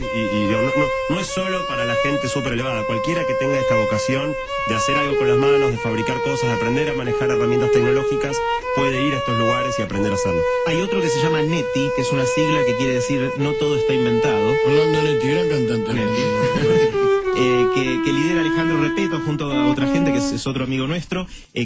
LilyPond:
\new Staff \with { instrumentName = "violin" } { \time 4/4 \tempo 4 = 94 c''2 cis''2 | c''2. cis''4 | gis'4 ais'2 gis'4~ | gis'4 ais'8 b'8 cis''4. b'8~ |
b'4 ais'4 b'2~ | b'4 a'2.~ | a'4 b'4 a'8 g'8 fis'4 | e'2~ e'8 d'8 cis'4 | }